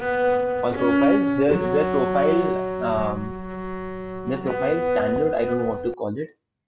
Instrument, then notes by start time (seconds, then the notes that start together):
double bass
0.00 B3
0.75 C#4
1.51 F#3
4.48 B3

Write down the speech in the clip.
on profiles, their their profile um, their profile standard, I don't know what to call it.